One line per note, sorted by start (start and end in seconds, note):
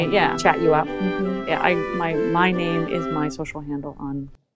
0.00 0.43 E3
0.00 0.42 B3
0.00 0.41 G4
0.00 0.84 E5
0.42 0.85 A3
0.42 0.83 C4
0.42 0.84 A4
0.83 1.25 B3
0.83 1.24 D4
0.83 1.47 G4
0.83 1.24 G5
1.24 1.45 C4
1.24 1.66 C4
1.24 1.66 E5
1.46 1.85 G4
1.46 1.64 C5
1.64 2.09 G3
1.64 2.06 B4
1.64 2.09 D5
1.85 2.06 F4
2.09 2.50 A3
2.09 2.52 E4
2.09 2.50 A4
2.09 2.51 C5
2.50 2.91 B3
2.50 2.92 D4
2.50 3.35 G4
2.50 2.90 D5
2.90 3.32 C4
2.90 3.33 C4
2.90 3.32 E5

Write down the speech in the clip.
me. Yeah, Chat you up. hmm yeah. I my my name is my social handle on